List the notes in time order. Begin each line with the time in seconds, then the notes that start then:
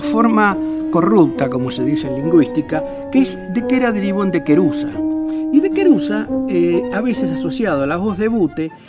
0.00 D4
0.50 D#4
0.93 E4
1.35 B3
1.76 D#4
2.03 C#4
2.21 B3
2.71 C#4
3.15 F#3
3.60 B3
4.02 C#4
4.45 D4
4.93 D#4
5.80 D4
6.27 C4
6.70 B3
7.15 C4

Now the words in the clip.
forma corrupta, como se dice en lingüística, que es de que era derivó en de Querusa. Y de Querusa, eh, a veces asociado a la voz de Bute,